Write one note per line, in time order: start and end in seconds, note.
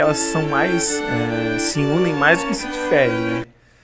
0.00 0.86 C#4
0.00 0.87 E4
0.00 1.72 A4
0.00 0.46 A5
0.48 0.87 G5
0.86 1.72 D4
0.86 1.30 D4
0.86 1.29 F#5
1.29 1.73 E4
1.29 1.71 G5
1.74 2.60 A#3
1.74 2.16 F#4
1.74 2.13 D5
1.74 2.57 A5
2.13 2.59 C#4
2.13 2.56 C#5
2.57 2.99 B3
2.57 3.02 D4
2.57 3.44 B4
2.57 3.42 G5
2.99 3.42 C#4
2.99 3.44 E4